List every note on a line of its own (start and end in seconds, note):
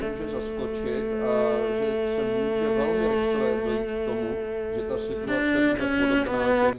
0.00 5.27 A3
5.27 5.75 D4
5.79 6.26 C#4
6.26 6.73 B3